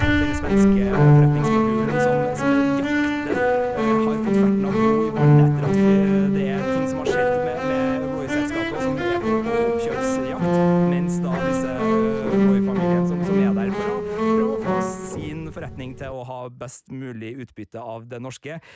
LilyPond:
\new Staff \with { instrumentName = "double bass" } { \time 4/4 \tempo 4 = 127 d'4 g4 d4 a4 | b4 cis'4 d'4 b4 | a4 g4 a4 d4 | g2 c'4 b4 |
c'4. d'8 e'8 c'8 f'8 a8 | ais4 c'4 f2 | c'4 a4 g4 f4 | g4 gis4 a4 fis4 | }